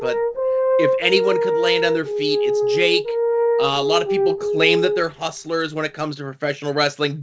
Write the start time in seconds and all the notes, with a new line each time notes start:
0.00 A#4
0.35 C5
1.01 A#4
2.03 G#4
3.04 A#4
3.72 G#4
4.05 G4
4.37 G#4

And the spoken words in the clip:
But if anyone could land on their feet, it's Jake. Uh, a lot of people claim that they're hustlers when it comes to professional wrestling.